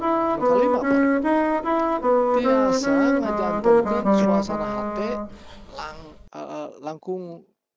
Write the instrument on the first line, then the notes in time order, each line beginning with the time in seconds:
bassoon
0.00 E4
0.39 B3
0.81 C#4
1.23 D#4
1.63 E4
2.01 B3
2.43 C4
2.80 C#4
3.24 G#3
3.62 A#3
3.84 G#3
4.03 G3
4.47 G#3